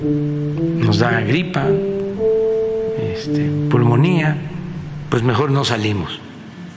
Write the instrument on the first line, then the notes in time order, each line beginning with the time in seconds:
tuba
0.00 D3
0.55 E3
1.06 F#3
1.62 G3
2.17 A3
3.23 D3